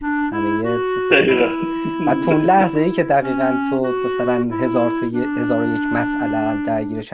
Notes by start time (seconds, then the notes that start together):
0.01 D4
0.31 E4
0.63 F#4
1.25 E4
3.19 C#4
3.81 F#4
4.48 E4
5.11 D4